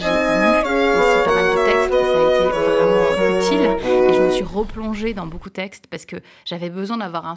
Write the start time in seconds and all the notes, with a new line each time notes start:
0.00 C4 D#4 D#5 G#5
0.62 C#4 G#4 C#5 F5
0.96 B3
1.24 A#3 F#4 F#5
1.56 E5
1.89 B3 B4 D#5
2.51 E3 G#4 C#5
3.15 F#3 F#4 A#4
3.47 E4
3.79 B2 D#4 F#4 B4